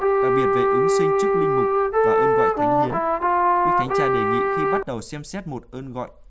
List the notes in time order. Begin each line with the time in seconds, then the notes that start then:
0.00 G4
1.92 A4
2.56 D4
2.93 E4
3.21 F4
3.89 G4